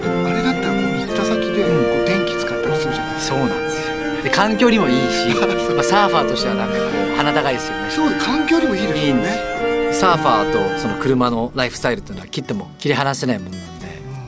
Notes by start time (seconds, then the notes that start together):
0.00 F3 C4 A4 F5
0.53 G3 A#4
1.07 A3 F4 C5 D#5
1.33 D5
1.59 A#3 A#4
2.64 D#3 D#4 G5
3.72 D#4
3.99 D4
4.24 C4 C5
4.55 A#3
4.78 A3 F4 F5
5.31 A#3 A#4 D5
6.12 A3
6.37 G3 A#3 D#5
6.90 A#3 D4 F5
7.44 D#4 G5
7.98 D4
8.52 C4 C5
8.78 A#3
9.01 G#3 F5
9.57 A#3 D4 A#4
10.10 D#3 D#4 G5
10.67 D4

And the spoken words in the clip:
でもあれだったらこう行った先で、うん。こう電気使えたりするじゃないですか。そうなんですよで環境にもいいし、まあ、サーファーとしてはなんかこう鼻高いですよね。そう環境にもいいですいもんね。いんですよ。サーファーとその車のライフスタイルっていうのは切っても切り離せないものなんで、